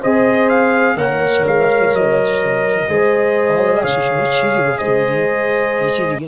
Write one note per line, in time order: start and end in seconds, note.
0.00 0.96 C4
0.00 0.98 G#4
0.00 0.95 C5
0.00 0.49 D#5
0.49 0.96 F5
0.96 1.43 A#3
0.96 2.88 A#4
0.96 2.87 C#5
0.96 1.45 F#5
1.45 1.93 G#3
1.45 1.94 F5
1.93 2.88 F#3
1.93 3.83 D#5
2.88 3.82 G#3
2.88 6.19 G#4
2.88 3.81 C5
3.81 4.78 C#3
3.81 4.77 C#5
3.81 4.78 F5
4.78 6.19 G#3
4.78 6.19 C5
4.78 6.19 D#5